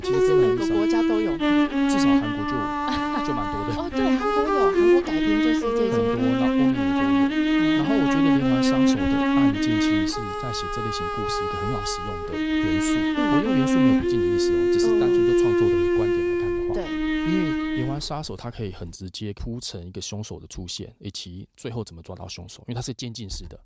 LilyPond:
\new Staff \with { instrumentName = "viola" } { \time 4/4 \tempo 4 = 107 fis'4 e'4. d'8 cis'4 | d'2. c'8 gis'8 | g'8 f'8 dis'4 ais4 c'4 | cis'4 dis'4 cis'4 c'4 |
cis'4 dis'4 gis'2~ | gis'2 dis'4. d'8 | c'4 f'2.~ | f'2 dis'2 | }